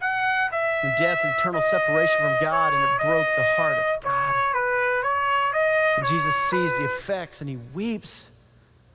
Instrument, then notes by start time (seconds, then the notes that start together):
trumpet
0.00 F#5
0.51 E5
1.52 D#5
2.51 C#5
2.98 D#5
4.03 C#5
4.53 B4
5.02 C#5
5.53 D#5
6.02 C#5
6.51 B4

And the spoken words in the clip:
the death, the eternal separation from God, and it broke the heart of God. And Jesus sees the effects and he weeps.